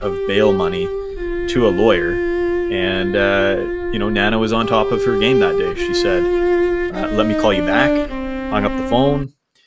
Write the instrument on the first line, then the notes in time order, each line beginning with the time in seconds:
viola
0.01 G4
1.15 F4
4.60 G4
5.76 F4
6.94 D#4
7.50 D4
8.08 C4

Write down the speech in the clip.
of bail money to a lawyer. And uh, you know, Nana was on top of her game that day. She said, uh, "Let me call you back." Hung up the phone,